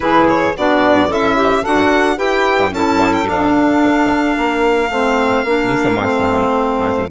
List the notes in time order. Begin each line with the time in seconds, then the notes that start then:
0.00 E3 E4 G#4 B4
0.28 C#5
0.55 B3 D4 F#4 D5
1.08 C#4 E4 A4 E5
1.36 G4
1.61 D4 F#4 A4 F#5
2.16 E4 G4 B4 G5
2.71 C#4 E4 A4 A5
3.13 G5
3.24 D4 F5
4.36 A#3 A#4
4.89 A3 C4 C5
5.44 A#3 D4 A#4
5.97 A3 C4 C5